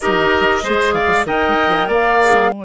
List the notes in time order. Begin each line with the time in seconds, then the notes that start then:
0.00 D#4 G4 A#4 D#5
0.62 G#3 G#4 C5
0.92 D5 F5
1.26 D#4 A#4 D#5 G5
1.88 A#3 D5 F5
2.23 G#4